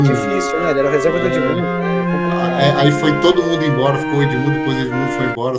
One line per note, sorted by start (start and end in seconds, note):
0.00 0.51 C#4
0.00 0.79 G#4
0.00 1.05 C#5
0.00 0.79 F5
0.55 0.77 C4
0.77 1.03 A#3
0.77 1.30 G4
0.77 1.56 E5
1.05 1.56 C4
1.05 3.33 C5
1.32 1.58 A#4
1.56 2.81 F3
1.56 1.80 G#4
1.56 1.81 F5
1.80 2.06 G4
1.80 2.06 G5
2.06 3.84 F4
2.06 2.83 G#5
2.81 3.32 G#3
2.81 3.33 F5
3.34 3.84 A#3
3.34 5.35 A#4
3.34 3.84 D5
3.84 4.35 D#3
3.84 4.86 D#4
3.84 4.86 G5
4.37 4.87 D#4
4.87 5.35 D4
4.87 5.35 F4
4.87 5.35 F5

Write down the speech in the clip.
difícil, né? Ele era reserva é, do Edmundo, né? É complicado. Aí, aí foi todo mundo embora, ficou o Edmundo, depois o Edmundo foi embora,